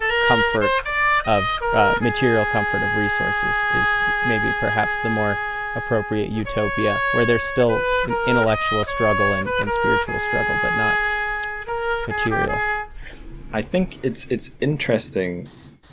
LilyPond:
\new Staff \with { instrumentName = "oboe" } { \time 4/4 \tempo 4 = 149 ais'4. c''8 d''4 dis''4 | ais'4 gis'2.~ | gis'1~ | gis'1 |
cis''2. b'4 | ais'4 dis''4 cis''4. b'8 | ais'4 gis'2.~ | gis'4 ais'4 gis'8 g'8 gis'4 | }